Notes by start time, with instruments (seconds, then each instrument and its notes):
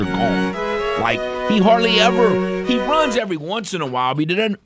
0.00 cello F#3, viola C#4, violin A#4 F#5
0.52 cello G#3, viola G#4, violin B4 E5
0.78 cello A#3, violin C#5
1.05 cello B3, viola F#4, violin D#5
1.34 violin B4
1.58 cello F#3, violin A#4 C#5
2.64 cello B3, violin B4 D#5
2.93 cello A#3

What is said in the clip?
are gone. Like he hardly ever he runs every once in a while, but he doesn't.